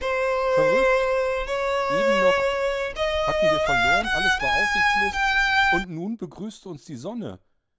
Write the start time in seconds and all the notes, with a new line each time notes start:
0.01 C5
1.46 C#5
2.95 D#5
3.66 F5
4.03 F#5
4.39 G#5
5.13 G5